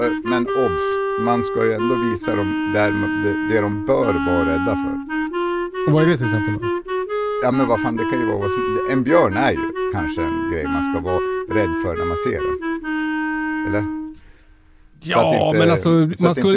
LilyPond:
\new Staff \with { instrumentName = "clarinet" } { \time 4/4 \tempo 4 = 136 dis'8 f'8 g'2. | f'4 dis'2.~ | dis'4 cis'2~ cis'8 dis'8 | f'4 fis'8 f'8 dis'4 f'8 fis'8 |
gis'4 cis'8 dis'8 e'4 fis'4~ | fis'8 e'8 dis'8 e'8 fis'8 dis'8 e'4 | cis'4 fis'4 e'4 gis'4 | fis'8 e'8 dis'2. | }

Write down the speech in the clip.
Men obs, man ska ju ändå visa dem där, det, det de bör vara rädda för. och vad är det till exempel då? Ja men vad fan, det kan ju vara vad som, en björn är ju kanske en grej man ska vara rädd för när man ser den. Eller? Ja, inte, men alltså så man att skulle...